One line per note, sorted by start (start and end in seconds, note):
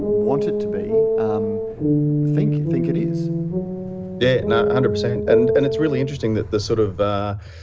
0.00 0.88 G#3
0.88 1.76 A3
1.80 2.64 D3
2.64 3.51 E3
3.51 4.39 F#3
4.42 5.26 G#3
5.26 6.14 A3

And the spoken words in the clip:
want it to be um, think think it is. Yeah, no, hundred percent, and and it's really interesting that the sort of uh,